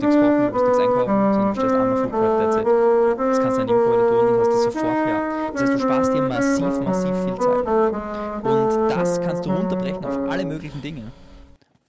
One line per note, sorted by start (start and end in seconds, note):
0.00 0.51 D4
0.51 1.04 B3
1.05 1.55 G3
1.55 2.07 C4
2.11 2.63 A3
2.63 3.16 A#3
3.16 3.66 C4
3.66 4.72 A#3
4.73 5.52 D#4
5.53 5.78 C#4
5.78 6.31 C4
6.32 6.59 C#4
6.59 6.85 C#3
6.85 7.37 F#3
7.37 7.63 B3
7.64 7.90 A3
7.90 8.42 G#3
8.42 8.94 A3
8.94 9.46 F3
9.46 9.99 F#3
10.01 10.54 C#3